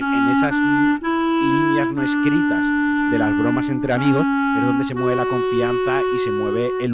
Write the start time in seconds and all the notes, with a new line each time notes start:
0.00 C#4
0.48 D4
1.01 E4
1.94 D4
3.93 C#4
4.93 F#4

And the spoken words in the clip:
esas líneas no escritas de las bromas entre amigos es donde se mueve la confianza y se mueve el